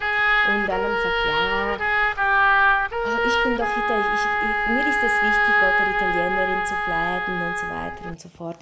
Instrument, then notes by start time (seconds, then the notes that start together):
oboe
0.00 G#4
0.71 A#4
1.78 G#4
2.16 G4
2.91 A#4
3.59 G#4